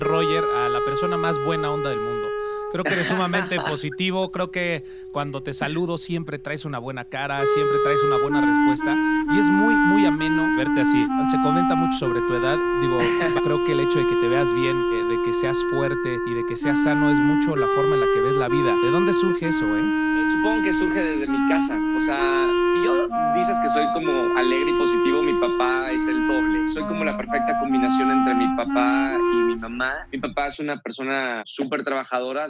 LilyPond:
\new Staff \with { instrumentName = "clarinet" } { \time 4/4 \tempo 4 = 65 gis'2. fis'4~ | fis'1 | gis'4 d'8 dis'8 d'4 dis'8 d'8 | c'4 f'2.~ |
f'2 d'4 g'4 | f'4 dis'2 cis'8 dis'8 | f'4 ais4 f'2 | dis'4 gis8 ais8 c'4 cis'8 f'8 | }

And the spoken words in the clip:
Roger a la persona más buena onda del mundo. Creo que eres sumamente positivo. Creo que cuando te saludo siempre traes una buena cara, siempre traes una buena respuesta. Y es muy, muy ameno verte así. Se comenta mucho sobre tu edad. Digo, creo que el hecho de que te veas bien, eh, de que seas fuerte y de que seas sano es mucho la forma en la que ves la vida. ¿De dónde surge eso, eh? Eh, supongo que surge desde mi casa. O sea, si yo dices que soy como alegre y positivo, mi papá es el doble. Soy como la perfecta combinación entre mi papá y mi mamá. Mi papá es una persona súper trabajadora.